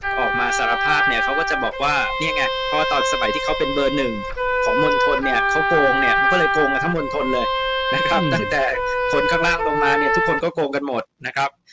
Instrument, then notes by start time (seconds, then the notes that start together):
oboe
0.02 G4
1.72 C5
4.36 B4
5.21 G4
6.96 C5
8.72 B4
9.58 A4